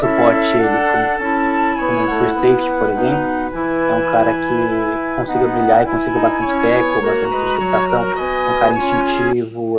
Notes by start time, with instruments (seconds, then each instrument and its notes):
0.00 bassoon C#4, clarinet E4, oboe A4, flute E5
0.59 bassoon D4, clarinet D4, flute F#5
1.18 bassoon C#4, clarinet E4, flute A5
1.75 bassoon B3, oboe C#5, flute G#5
2.05 bassoon A3, flute F#5
2.34 bassoon B3, oboe B4
2.92 bassoon B2, clarinet D#4
3.51 bassoon E3, clarinet E4, flute G#5
4.68 bassoon E4
5.26 clarinet B3, bassoon D#4, flute F#5
5.84 clarinet E4, bassoon E4, flute G#5
6.12 bassoon D#4
6.40 oboe C#5
6.46 bassoon C#4
6.72 bassoon B3
6.99 bassoon A#3, clarinet F#4, flute A#5
7.30 bassoon G#3, oboe B4
7.59 bassoon F#3, oboe C#5
7.88 oboe A#4
8.15 bassoon B3, oboe D#5, flute G#5
8.74 bassoon C#4, clarinet F4, oboe C#5
9.05 oboe G#4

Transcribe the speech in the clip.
suporte ele como, como um free safety, por exemplo. É um cara que consiga brilhar e consiga bastante teco, bastante interceptação. É um cara instintivo,